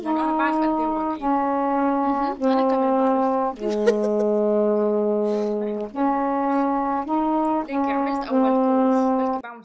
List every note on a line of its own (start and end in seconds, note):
0.00 1.17 D#4
1.17 2.34 C#4
2.36 3.53 C4
3.53 5.88 G#3
5.90 7.05 C#4
7.05 7.64 D#4
7.66 8.25 C#4
8.26 9.41 C4